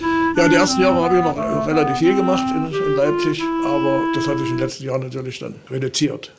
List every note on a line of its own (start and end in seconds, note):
0.00 0.34 E4
0.34 0.67 D4
0.67 1.00 C4
1.00 1.34 B3
1.35 1.69 A3
1.69 2.01 B3
2.01 2.68 C4
2.70 3.02 G4
3.02 3.35 F4
3.36 4.70 E4